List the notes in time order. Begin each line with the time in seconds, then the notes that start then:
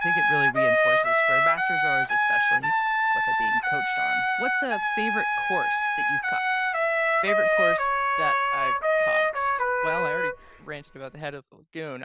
0.00 G#5
0.54 D#5
1.04 E5
1.56 F#5
2.08 G#5
2.62 A5
3.62 F#5
4.69 G#5
6.23 F#5
6.73 E5
7.26 D#5
7.78 C#5
8.81 D#5
9.33 C#5
9.59 B4